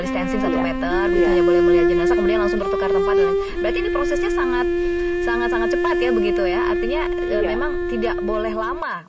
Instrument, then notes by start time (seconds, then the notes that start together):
viola
0.02 C4
0.90 F4
2.60 G4
3.55 F4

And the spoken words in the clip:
distancing satu iya. meter, begitu iya. hanya boleh melihat jenazah, kemudian langsung bertukar tempat dan lain. Berarti ini prosesnya sangat sangat sangat cepat ya begitu ya. Artinya iya. memang tidak boleh lama,